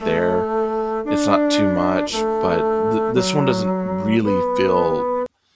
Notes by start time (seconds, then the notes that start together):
0.00 A3
1.04 D4
2.12 A3
3.14 F#3
4.23 B3